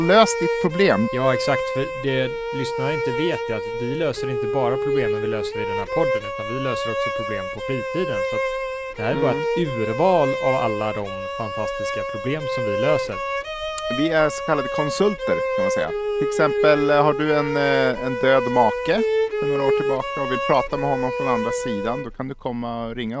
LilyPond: \new Staff \with { instrumentName = "violin" } { \time 4/4 \tempo 4 = 87 ais'4 c''2 ais'4~ | ais'2 gis'2 | ais'8 c''8 cis''2 c''4~ | c''4 ais'4 c''2 |
cis''2 c''4 cis''8 dis''8~ | dis''8 cis''4. c''4 gis'4~ | gis'4 ais'4 b'4. a'8 | gis'4 cis''4 b'2 | }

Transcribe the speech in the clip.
löst ditt problem. Ja, exakt. För det lyssnarna inte vet är att vi löser inte bara problemen vi löser i den här podden, utan vi löser också problem på fritiden. Så att det här är bara Mm. ett urval av alla de fantastiska problem som vi löser. Vi är så kallade konsulter kan man säga. Till exempel eh, har du en, eh, en död make sedan några år tillbaka och vill prata med honom från andra sidan, då kan du komma och ringa